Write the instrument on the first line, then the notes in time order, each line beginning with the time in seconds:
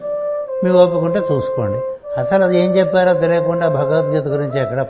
horn
0.00 D5
0.47 C5
2.02 D5
3.00 C5
4.27 D5
4.50 E5